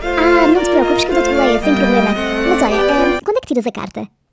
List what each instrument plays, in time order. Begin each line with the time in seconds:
0.00 cello A3, viola F4, violin C5 F5
0.54 cello A#3, violin A#4 D5
0.81 violin D#5
1.08 cello A3, violin C5 F5
1.35 violin D5
1.60 cello G3, viola A#3, violin D#5 G5
2.14 cello A3, viola C4, violin F#5
2.42 violin D5
2.65 cello B3, viola G4, violin G5
2.96 viola F4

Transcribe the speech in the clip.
Ah, não te preocupes que eu dou-te boleia, sem problema. Mas olha, hum, quando é que tiras a carta?